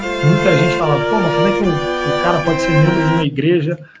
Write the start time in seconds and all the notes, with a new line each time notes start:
0.00 A3 F4 C5 F5
0.81 A#3 A#4 D5
1.63 B3 D5 G5
2.43 C4 E4 C5
2.84 A#4